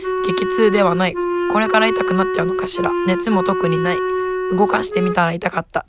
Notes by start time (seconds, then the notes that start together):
0.00 F#4
1.12 F4
1.61 F#4
2.73 F4
3.26 F#4
4.88 G#4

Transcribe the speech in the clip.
激痛ではない。これから痛くなっちゃうのかしら。熱も特にない。動かしてみたら痛かった。